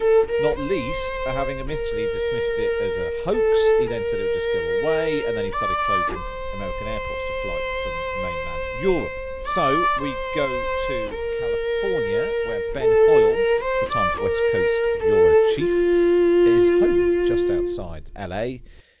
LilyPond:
\new Staff \with { instrumentName = "viola" } { \time 4/4 \tempo 4 = 108 a'8 ais'8 c''2 ais'4~ | ais'2 a'4 ais'4~ | ais'2 d''4 c''4~ | c''1~ |
c''4 d''4 c''2 | ais'2. a'4 | ais'8 c''8 d''8 ais'4. a'4 | f'1 | }